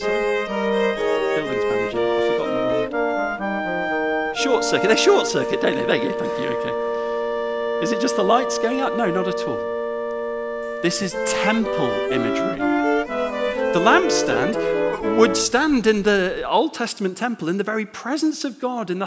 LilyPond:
<<
  \new Staff \with { instrumentName = "clarinet" } { \time 4/4 \tempo 4 = 124 dis''1 | d''4 dis''4 f''4 g''4~ | g''4 f''2 d''4~ | d''1~ |
d''1~ | d''2. c''4 | d''4 e''4 f''4 e''8 d''8 | c''4 b'8 c''16 d''16 b'4 a'4 | }
  \new Staff \with { instrumentName = "violin" } { \time 4/4 c''4 ais'8 c''8 cis''4 c''4 | ais'4. a'8 ais'2~ | ais'1~ | ais'1~ |
ais'1~ | ais'2. c''4 | g'2 f'8 a'8 b'4~ | b'8 a'4 gis'16 fis'16 gis'4 e'4 | }
  \new Staff \with { instrumentName = "horn" } { \time 4/4 gis'4 ais'4 gis'8 g'8 gis'4 | f'4 dis'4 d'4 dis'4~ | dis'4 d'2 f'4~ | f'1~ |
f'1~ | f'1~ | f'4 e'4 d'4 b4 | c'8 e'8 f'8 b8 e'8 d'8 cis'4 | }
  \new Staff \with { instrumentName = "bassoon" } { \time 4/4 gis4 g4 dis4 gis4 | ais4 c'4 ais8 gis8 g8 f8 | dis4 ais2.~ | ais1~ |
ais1~ | ais2. a4 | b4 cis'4 d'4 gis4 | a4 d4 e4 a,4 | }
>>